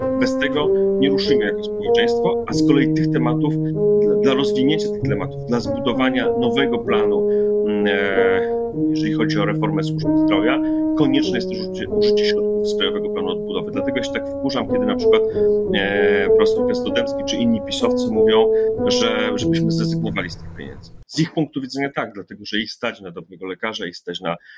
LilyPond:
\new Staff \with { instrumentName = "tuba" } { \time 4/4 \tempo 4 = 96 c'4 g4 gis4 ais4 | dis2 gis2 | cis4 cis'8 c'8 ais4 gis4~ | gis4 ais4 dis2 |
dis'2 fis4 gis4~ | gis2 cis'4. b8 | a8 gis8 fis8 gis8 a8 b8 cis'4~ | cis'8 b8 a4 b4 e4 | }